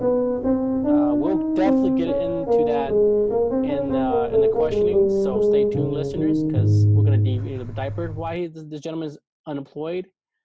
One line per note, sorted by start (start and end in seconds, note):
0.00 0.41 B3
0.43 0.84 C4
0.84 1.23 D4
1.23 1.64 D#4
1.64 2.05 C4
2.06 2.46 C#4
2.46 2.87 A#3
2.88 3.29 G#3
3.30 3.50 A#3
3.50 3.68 C4
3.68 3.88 C#4
3.89 4.10 C4
4.10 4.30 A#3
4.31 4.51 A3
4.54 4.70 A#3
4.70 4.90 G#3
4.91 5.32 G3
5.32 5.73 G#3
5.74 6.14 C#3
6.15 6.54 D#3
6.54 7.36 G#2